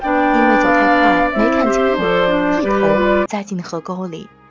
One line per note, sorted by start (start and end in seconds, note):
0.00 1.32 B3
0.00 1.34 D4
0.00 1.64 D5
0.00 0.63 G5
0.63 1.28 F5
1.31 1.97 C4
1.31 1.64 E4
1.31 1.96 E5
1.64 1.97 G4
1.64 2.62 C5
1.97 2.62 F3
1.97 2.27 A4
1.97 3.26 D5
2.27 2.60 D4
2.61 3.26 G3
2.61 2.93 G4
2.61 3.26 B4
2.93 3.26 F4